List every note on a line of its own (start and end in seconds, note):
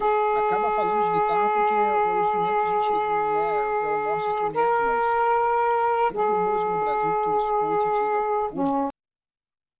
0.00 4.51 G#4
4.54 6.12 A#4
6.13 8.49 G#4
8.52 8.90 C#4